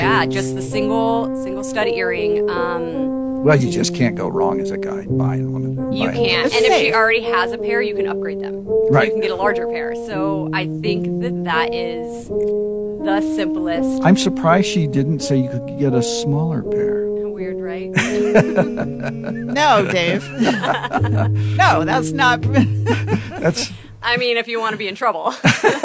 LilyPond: \new Staff \with { instrumentName = "tuba" } { \time 4/4 \tempo 4 = 83 c4 c'4. ais8 gis8 b8 | c'4 f4 g4 c4 | c'8 ais8 a4 ais8 gis8 g4 | a4 ais4 dis4 f4 |
ais4 gis4 dis'4 c'4 | gis4 cis'4 ais4 gis4 | fis4 gis4 cis2~ | cis4 gis,4 dis4 gis,4 | }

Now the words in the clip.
Yeah, just the single single stud earring. Um, Well, you just can't go wrong as a guy buying one of the. you can't, those. It's and if she already has a pair, you can upgrade them. So Right. you can get a larger pair. So I think that that is the simplest. I'm surprised she didn't say you could get a smaller pair. Weird, right? Mm, no, Dave. no, that's not. That's I mean, if you want to be in trouble,